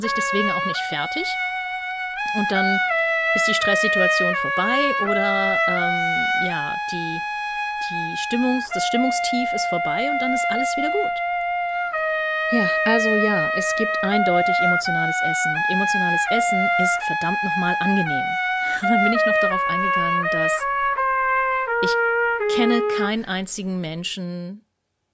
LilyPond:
\new Staff \with { instrumentName = "trumpet" } { \time 4/4 \tempo 4 = 83 cis''4 fis''2 gis''8 fis''8 | e''4 dis''4 cis''4 e''4 | fis''4 gis''2. | f''1~ |
f''8 dis''2. f''8~ | f''8 fis''4 gis''4 f''4 gis''8~ | gis''4 fis''4 f''8 dis''8 cis''4 | dis''8 cis''8 c''4 ais'4 gis'4 | }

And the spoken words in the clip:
sich deswegen auch nicht fertig. Und dann ist die Stresssituation vorbei oder ähm, ja, die, die Stimmungs, das Stimmungstief ist vorbei und dann ist alles wieder gut. Ja, also ja, es gibt eindeutig emotionales Essen und emotionales Essen ist verdammt nochmal angenehm. Und dann bin ich noch darauf eingegangen, dass ich kenne keinen einzigen Menschen,